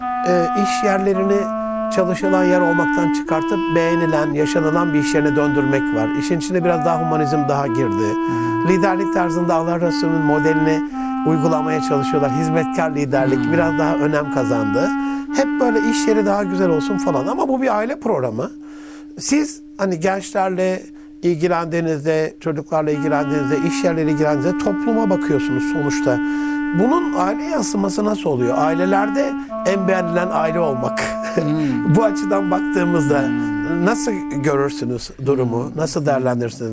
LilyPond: \new Staff \with { instrumentName = "clarinet" } { \time 4/4 \tempo 4 = 55 b4 a4 d'4 e'4 | d'2 b4 e'4~ | e'4 d'4 c'2 | d'4 cis'4 d'4 cis'4 |
d'1~ | d'4 cis'4 d'2~ | d'2 cis'4 a4~ | a4 d'2. | }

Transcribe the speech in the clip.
e, iş yerlerini çalışılan yer olmaktan çıkartıp beğenilen, yaşanılan bir iş yerine döndürmek var. İşin içine biraz daha humanizm daha girdi. Liderlik tarzında Allah Resulü'nün modelini uygulamaya çalışıyorlar. Hizmetkar liderlik biraz daha önem kazandı. Hep böyle iş yeri daha güzel olsun falan. Ama bu bir aile programı. Siz hani gençlerle ilgilendiğinizde, çocuklarla ilgilendiğinizde, iş yerleriyle ilgilendiğinizde topluma bakıyorsunuz sonuçta. Bunun aile yansıması nasıl oluyor? Ailelerde en beğenilen aile olmak. Hmm. Bu açıdan baktığımızda nasıl görürsünüz durumu? Hmm. Nasıl değerlendirirsiniz?